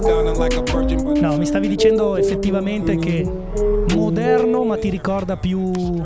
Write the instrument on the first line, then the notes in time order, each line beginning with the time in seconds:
tuba
0.00 A3
0.36 B3
0.72 C4
1.05 D4
1.77 A3
2.15 G3
2.45 F#3
2.82 E3
3.17 F#3
3.52 G#3
3.90 E3
4.23 A3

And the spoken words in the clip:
Madonna like a virgin, but No, mi stavi dicendo effettivamente che moderno, ma ti ricorda più